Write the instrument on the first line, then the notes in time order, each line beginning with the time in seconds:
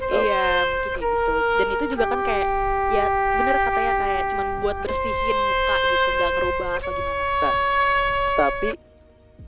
oboe
0.00 C5
1.00 A#4
1.96 G4
4.87 C5
6.81 C#5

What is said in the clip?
atau? Iya mungkin kayak gitu. Dan itu juga kan kayak ya bener katanya kayak cuman buat bersihin muka gitu nggak ngerubah atau gimana. Tapi